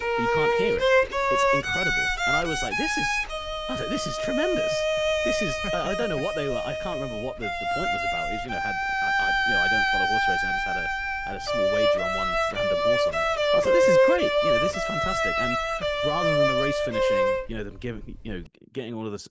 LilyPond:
\new Staff \with { instrumentName = "violin" } { \time 4/4 \tempo 4 = 110 ais'4. c''8 cis''4 fis''4 | f''8 fis''8 gis''4 dis''2~ | dis''1~ | dis''4. f''2 g''8~ |
g''1~ | g''4 d''4 e''4 d''4 | e''8 d''8 c''4 d''4 e''4~ | e''4 d''2 c''4 | }